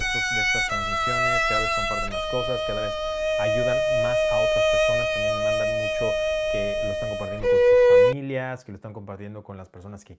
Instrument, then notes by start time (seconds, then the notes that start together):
violin
0.00 F#5
0.69 E5
2.10 D#5
7.43 B4